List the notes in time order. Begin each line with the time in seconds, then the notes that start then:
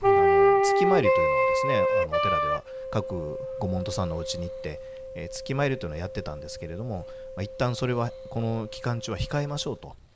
0.02 G4
1.03 C5
2.11 D5
2.60 C5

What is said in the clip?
あの月参りというのをですねあのお寺では各御門徒さんのお家に行って、えー月参りというのをやってたんですけれども、まあ、一旦それはこの期間中は控えましょうと